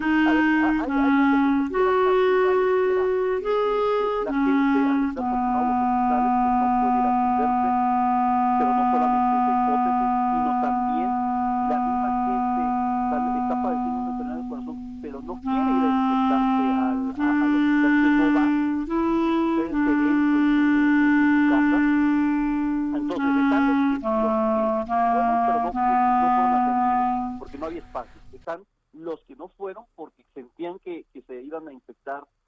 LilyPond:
\new Staff \with { instrumentName = "clarinet" } { \time 4/4 \tempo 4 = 70 dis'4 cis'4 fis'2 | gis'4 cis'4 b2~ | b1~ | b1~ |
b2 c'2 | d'2 e'4 d'4~ | d'2. cis'4 | a4 ais4 b2 | }